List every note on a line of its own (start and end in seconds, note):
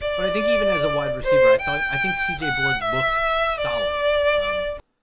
0.01 1.21 D5
1.23 1.59 C5
1.59 2.39 G5
2.41 2.81 F#5
2.81 3.57 E5
3.57 4.77 D5